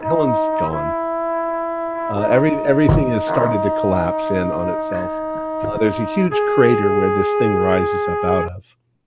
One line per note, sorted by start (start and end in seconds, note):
0.00 0.71 D#4
0.71 2.16 E4
2.18 6.31 D#4
6.31 8.47 G#4